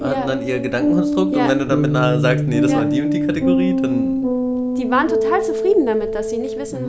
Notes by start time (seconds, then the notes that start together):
0.00 C#4
0.78 D4
1.67 D3
2.51 D4
3.40 C4
4.21 B3
5.06 A3